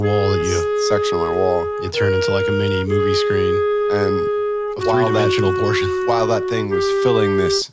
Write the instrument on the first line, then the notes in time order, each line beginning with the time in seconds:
clarinet
0.00 G#4
1.93 A#4
2.87 G#4
4.77 F#4
6.68 G4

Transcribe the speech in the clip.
wall that you section of my wall. it turned into like a mini movie screen, And a three that- dimensional portion. while that thing was filling this